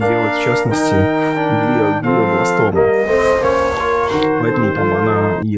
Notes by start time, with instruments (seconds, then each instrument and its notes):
0.00 tuba A#3, trombone D4, horn A#4, trumpet F5
0.68 tuba D#3, trombone D#4, trumpet G5
1.35 trombone D4
2.02 tuba F3, trombone C4, horn A4, trumpet F5
2.71 tuba G3, trombone A#3, horn A#4, trumpet D#5
3.05 tuba A3, trombone C4, horn C5
3.40 tuba A#3, trombone C#4, trumpet C#5
3.75 trombone F4, horn A#4
4.08 tuba D#3, trombone F#4, trumpet C5
4.44 trombone C4, horn A4
4.60 horn G4
4.74 tuba F3, trombone F4, horn A4
5.11 trombone D#4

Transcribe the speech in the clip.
делает, в частности, глио, глиобластома. Поэтому там она и